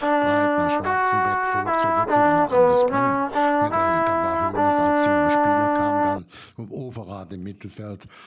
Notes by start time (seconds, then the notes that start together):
0.01 D4
0.85 F#4
1.66 E4
2.08 D4
2.49 B3
2.89 C#4
3.34 D4
3.71 E4
4.56 D4